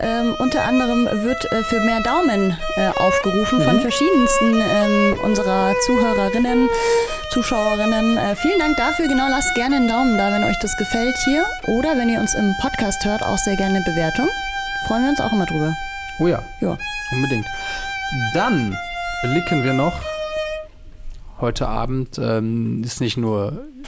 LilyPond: \new Staff \with { instrumentName = "violin" } { \time 4/4 \tempo 4 = 93 dis''2 e''2 | dis''8 cis''8 dis''4 cis''4 dis''8 cis''8 | b'2 ais'4 dis''4~ | dis''4 f''4 fis''4 f''4~ |
f''8 fis''4. g''2~ | g''1~ | g''2 gis''4 g''4~ | g''4 f''2 dis''4 | }